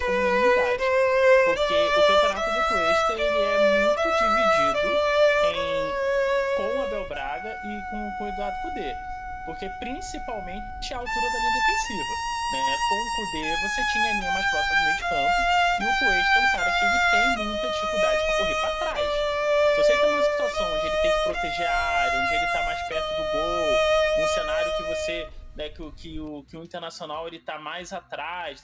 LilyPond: \new Staff \with { instrumentName = "violin" } { \time 4/4 \tempo 4 = 76 b'4 c''4 d''4 e''4 | d''4 e''4 d''4 cis''4~ | cis''4 fis''2.~ | fis''2 a''4 ais''4~ |
ais''4 gis''4 g''4 f''4 | g''4 f''4 dis''2 | d''2 dis''4 f''4~ | f''4 dis''2. | }